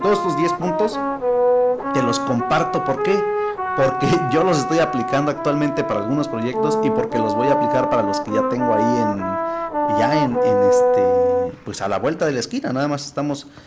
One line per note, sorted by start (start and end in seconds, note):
0.00 0.59 F4
0.64 0.91 D#4
0.91 1.19 C#4
1.19 1.78 B3
1.82 2.38 C#4
2.38 2.96 F#4
2.96 3.55 G#4
3.57 5.33 F#4
5.33 6.51 E4
6.51 7.09 A3
7.09 8.26 D4
8.27 8.56 C4
8.58 9.17 D4
9.17 9.71 E4
9.71 10.30 D4
10.33 11.51 B3